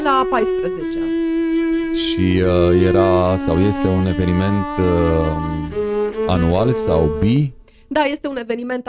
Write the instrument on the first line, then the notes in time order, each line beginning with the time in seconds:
viola
0.00 F#4
0.80 E4
2.42 F4
3.24 C#4
4.06 D4
5.71 G#3
6.13 A3
6.32 B3
6.56 A3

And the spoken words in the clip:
la 14-a. Și uh, era sau este un eveniment uh, anual sau bi? Da, este un eveniment